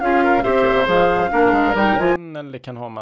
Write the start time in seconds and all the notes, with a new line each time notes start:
0.00 C#4 F4 G#4 F5
0.24 A#4
0.42 C4 G4 C5 E5
0.84 F3 G#4 F5
1.30 A#3 D4 A#4
1.52 G#3
1.74 G3 D#4 G5
1.98 F3 F4 G#5